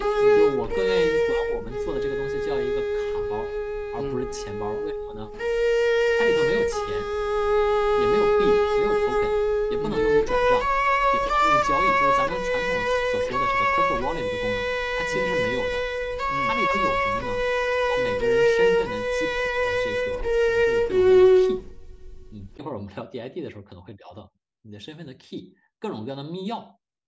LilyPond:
\new Staff \with { instrumentName = "viola" } { \time 4/4 \tempo 4 = 89 gis'4 ais'4. gis'4.~ | gis'1 | ais'2 gis'2~ | gis'2~ gis'8. a'8 b'8 cis''16~ |
cis''8. d''8 cis''4 b'4. cis''16~ | cis''8. b'2.~ b'16 | cis''4. b'4. ais'4 | b'2 ais'4 fis'4 | }